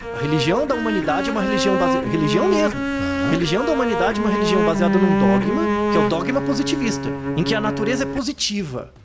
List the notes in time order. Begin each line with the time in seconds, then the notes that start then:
0.01 A#3
0.70 D#4
1.05 C#4
1.36 C4
2.03 G#3
2.72 C#4
3.43 A#3
4.12 G#3
4.73 G3
5.44 G#3
6.11 C#3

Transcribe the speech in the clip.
A religião da humanidade é uma religião base... religião mesmo. Tá. Religião da humanidade é uma religião baseada num dogma, que é o dogma positivista, em que a natureza é positiva.